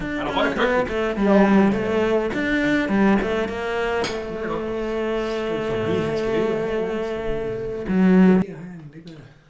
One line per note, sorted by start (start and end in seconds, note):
0.00 0.26 D4
0.29 0.57 C#4
0.57 0.86 B3
0.88 1.16 A3
1.16 1.72 G3
1.72 2.30 A3
2.33 2.89 D4
2.89 3.18 G3
3.22 3.48 A3
3.48 4.06 A#3
4.07 7.86 A3
7.88 8.42 F#3